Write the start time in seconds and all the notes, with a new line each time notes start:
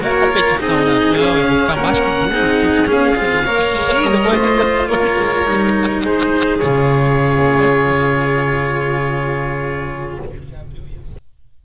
0.00 A#3 F#4 A#4 C#5
0.29 F4
0.58 C4 D#4 G#4 D#5
1.17 C#4 F5
1.72 A#3 A#4 F#5
2.32 C4 D#4 G#4
2.86 C#4 F5
3.15 C4 F4
3.44 A#3 A#4 C#5
3.75 G#3
4.02 G3 D#5
4.31 A3 F4 C5
4.87 A#3 A#4 C#5
5.19 G#3
5.45 G3 D#4
6.02 G#3 G#4 C5
6.58 C#3 F4 C#5